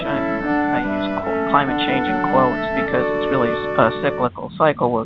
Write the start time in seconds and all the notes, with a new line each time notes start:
0.00 C#4 E4 A4 E5
0.42 D4 F#5
0.81 G3 B4 E5
1.21 A3 C#4 A4
1.64 D3 D4 F#5
1.84 E3
2.05 F#3
2.27 G3
2.48 A3 E5
2.68 C#4
2.86 D3 F#4 D5